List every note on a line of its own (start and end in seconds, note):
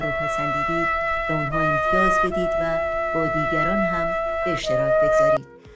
0.00 1.50 E5
1.50 2.27 D#5
2.30 4.61 E5
4.63 5.37 D#5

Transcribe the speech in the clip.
رو پسندیدید به اونها امتیاز بدید و با دیگران هم به اشتراک بگذارید.